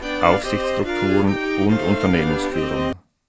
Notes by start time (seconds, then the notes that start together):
0.00 B3 D4 D5 G5
0.22 F5
0.41 C4 G4 C5 D#5
0.83 D4 F4 A#4 F5
1.08 G#4
1.27 D#4 G4 G5
1.68 A3 C5 F5
2.11 B3 D4 G4
2.52 C4 D#5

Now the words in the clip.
Aufsichtsstrukturen und Unternehmensführung.